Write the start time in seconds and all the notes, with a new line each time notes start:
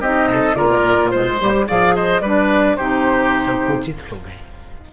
0.00 C4 D#4 G4 D#5
0.31 A4
0.54 A#3 F4 A#4 D5
1.10 G#3 C5
1.40 G3 G4
1.66 F3 G#4 D5 F5
1.95 C5 D#5
2.21 G3 D4 B4 D5
2.75 C3 D#4 G4 C5